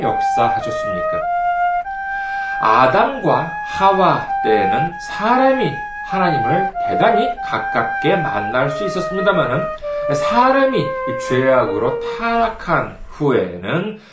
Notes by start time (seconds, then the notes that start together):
0.00 G5
0.60 D#5
1.21 F5
1.83 G5
3.08 G#5
4.27 G5
4.89 G#5
6.09 G5
6.73 F5
7.36 G5
8.55 D#5
9.81 D5
10.40 C5
11.64 A#4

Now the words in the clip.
역사하셨습니까? 아담과 하와 때에는 사람이 하나님을 대단히 가깝게 만날 수 있었습니다만은 사람이 죄악으로 타락한 후에는